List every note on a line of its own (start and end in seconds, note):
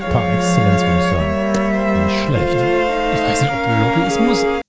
0.00 1.16 F3
0.00 1.18 G#3
0.00 1.73 C#5
0.00 1.15 F5
1.16 2.32 G3
1.16 2.34 A#3
1.16 2.33 E5
1.73 3.46 C5
2.32 3.47 A3
2.32 2.88 F4
2.32 4.62 F5
2.88 3.46 D#4
3.47 4.62 A#3
3.47 4.62 C#4
3.47 4.06 A#4
4.07 4.62 G#4